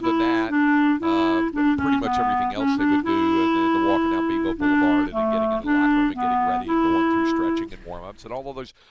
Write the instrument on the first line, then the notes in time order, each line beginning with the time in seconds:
clarinet
0.00 E4
0.48 D4
0.99 E4
1.53 D4
1.76 C#4
2.02 B3
2.56 C#4
2.76 D4
3.02 E4
4.57 D4
5.10 A3
5.63 D4
6.13 B3
6.65 E4